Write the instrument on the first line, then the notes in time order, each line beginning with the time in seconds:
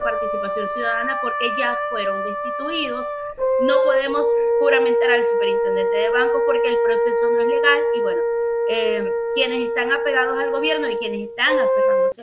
horn
0.00 D5
3.38 C5
4.06 A#4
11.46 C5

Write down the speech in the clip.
Participación Ciudadana, porque ya fueron destituidos. No podemos juramentar al superintendente de bancos porque el proceso no es legal y bueno, eh, quienes están apegados al gobierno y quienes están aferrándose